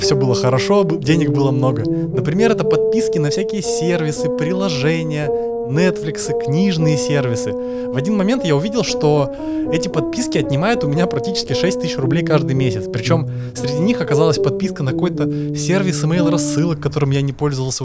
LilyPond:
\new Staff \with { instrumentName = "tuba" } { \time 4/4 \tempo 4 = 115 g2 d4. e8 | fis8 g8 a2 ais4 | b2 ais4 gis4 | ais4 b2. |
cis'4 b8 cis'8 dis'8 b8 e'8 dis'8 | cis'8 b8 ais4 b4 e4 | fis4 b,4 b4 a8 g8 | fis8 e8 d2 d'4 | }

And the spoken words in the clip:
все было хорошо, денег было много. Например, это подписки на всякие сервисы, приложения, Netflix, книжные сервисы. В один момент я увидел, что эти подписки отнимают у меня практически 6 тысяч рублей каждый месяц. Причем среди них оказалась подписка на какой-то сервис email рассылок, которым я не пользовался